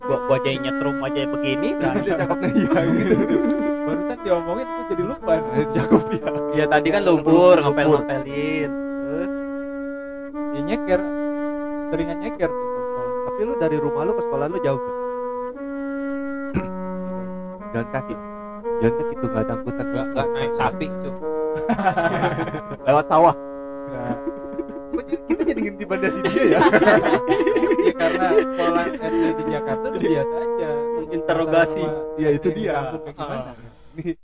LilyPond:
\new Staff \with { instrumentName = "bassoon" } { \time 4/4 \tempo 4 = 58 b8 cis'8 d'4 cis'4 d'4 | e'4 a4 d4 d'4 | cis'2 d'2 | b4 ais4 b4 cis'4 |
fis4 gis4 ais8 c'8 cis'8 ais8 | fis8 dis8 gis4 cis2~ | cis4 c'4 b4 c'4 | a4 ais4 dis2 | }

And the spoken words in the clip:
gua gua aja nyetrum aja begini berani Dia cakep nih ya gitu. Barusan diomongin gue jadi lupa. Nah, itu cakep ya. iya tadi kan Ya, lumpur lumpur, ngepel ngepelin terus Ya nyeker. Seringan nyeker tuh kalau sekolah tuh. Tapi lu dari rumah lu ke sekolah lu jauh gak? Satu kilo lah Jalan kaki. jalan kaki. Jalan kaki tuh nggak ada angkutan. nggak sama nggak naik sapi cuk Lewat sawah. Jadi- kita jadi ngintimidasi dia ya? Iya karena sekolah SD di Jakarta tuh biasa aja. Lu Sama Iya SD itu dia. kampung kayak gimana? Ah, Ini